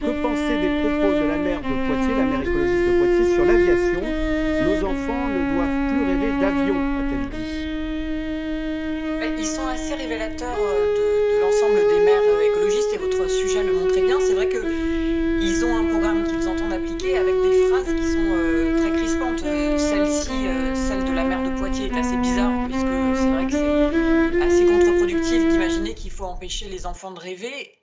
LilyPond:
\new Staff \with { instrumentName = "viola" } { \time 4/4 \tempo 4 = 74 d'2 c'4 f'4~ | f'4 dis'4 cis'2~ | cis'4 dis'2.~ | dis'4 gis'2. |
fis'2 e'2~ | e'4 fis'4 e'2 | d'4 c'2 b4 | c'4 d'8 e'8 f'4 e'4 | }